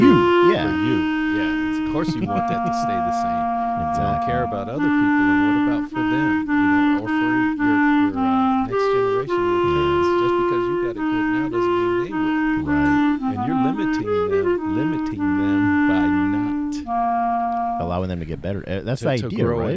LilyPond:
\new Staff \with { instrumentName = "clarinet" } { \time 4/4 \tempo 4 = 107 f'4 dis'2. | ais1~ | ais8 d'2 dis'4 d'8~ | d'8 dis'4 d'4 c'4 g'8~ |
g'8 f'2. dis'8~ | dis'8 f'4 dis'4 d'4 c'16 b16 | c'8 dis'8 gis'8 g'16 f'16 dis'4 d'4~ | d'2 ais2 | }